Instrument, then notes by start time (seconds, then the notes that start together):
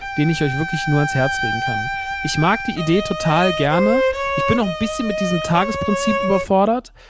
violin
0.00 G5
2.77 D#5
3.69 C5
4.12 C#5
4.63 D#5
5.53 C#5